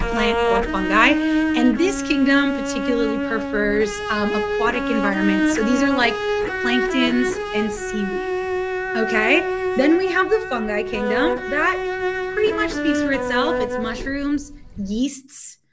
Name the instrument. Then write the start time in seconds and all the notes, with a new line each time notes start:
cello
0.00 A#3
0.64 D#4
1.75 C#4
3.80 G#4
4.72 C#4
5.13 D#4
5.58 C#4
6.01 G#4
6.48 F#4
6.89 E4
7.11 F#4
7.33 G#4
7.77 F#4
10.94 B3
11.37 F#4
12.49 E4
12.72 D4
13.11 B3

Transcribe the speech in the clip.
plant, or fungi. And this kingdom particularly prefers um, aquatic environments. So these are like planktons and seaweed. Okay. Then we have the fungi kingdom that pretty much speaks for itself. It's mushrooms, yeasts,